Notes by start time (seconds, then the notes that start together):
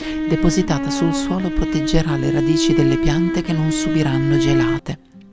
0.00 D#4
0.67 C#4
1.39 D#4
2.07 E4
3.45 D#4
4.10 E4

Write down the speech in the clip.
depositata sul suolo proteggerà le radici delle piante che non subiranno gelate.